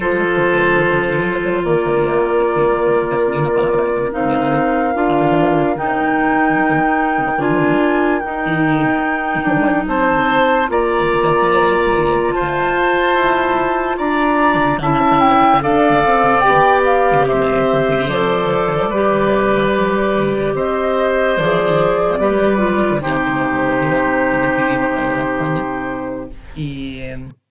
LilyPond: <<
  \new Staff \with { instrumentName = "flute" } { \time 4/4 \tempo 4 = 73 c''2 d''2~ | d''4 f''2 g''4~ | g''4 gis''4 g''2 | a''4 ais''2 a''4~ |
a''4 ais''4 a''8 g''8 f''4 | g''8 f''8 e''4 d''2~ | d''4 dis''4 d''2 | c''1 | }
  \new Staff \with { instrumentName = "oboe" } { \time 4/4 a'2 ais'2~ | ais'1~ | ais'1 | c''4 d''2 c''4~ |
c''4 d''4 e''4 d''4~ | d''4 c''2 b'4~ | b'4 c''2 b'4 | g'1 | }
  \new Staff \with { instrumentName = "clarinet" } { \time 4/4 f'1~ | f'4 dis'4 f'4 dis'4~ | dis'4 f'4 dis'2~ | dis'4 f'2.~ |
f'2 e'4 a'4 | g'2 a'4 g'4~ | g'2 gis'4 g'8 f'8 | dis'1 | }
  \new Staff \with { instrumentName = "bassoon" } { \time 4/4 f2 ais2~ | ais4 c'4 d'4 dis'4~ | dis'4 d'4 dis'4. d'8 | c'4 ais2 f'4 |
e'4 d'4 cis'4 d'8 c'8 | b4 c'4 f4 g4~ | g4 c'4 f4 g4 | c1 | }
>>